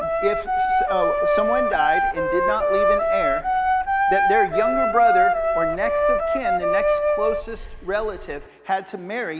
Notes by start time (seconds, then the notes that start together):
0.00 E5
0.44 F#5
0.87 D5
1.70 G5
2.15 C5
2.59 D5
2.98 E5
3.41 F#5
3.85 G5
4.50 E5
4.92 F5
5.34 E5
5.79 D5
6.19 E5
6.41 F5
6.60 D5